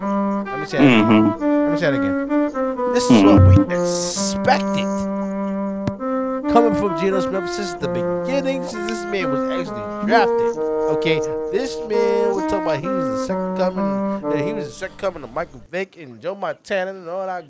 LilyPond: \new Staff \with { instrumentName = "bassoon" } { \time 4/4 \tempo 4 = 131 g4 g'8 fis'8 e'4 d'4 | cis'4 d'8 c'8 b4 c'4 | f4 g2.~ | g4 c'4 d'4 e'8 c'8 |
f'4 f2 f'4 | c'4 gis4 ais4 dis4~ | dis2 ais4 dis'4 | c'4 fis4 g4 d4 | }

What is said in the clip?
Let me say that again. hmm Let me say that again. This is what we expected. Coming from Geno Smith since the beginning, since this man was actually drafted. Okay, this man was talking about he's the second coming. uh, he was the second coming of Michael Vick and Joe Montana and all that